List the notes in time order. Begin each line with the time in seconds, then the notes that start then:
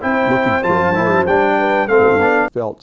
0.00 C4 E4 C5 G5
0.62 F3 F4 A5
0.94 E4
1.26 G3 D4 G5
1.58 B4
1.87 A3 C4 A4 F5
2.18 B3 D4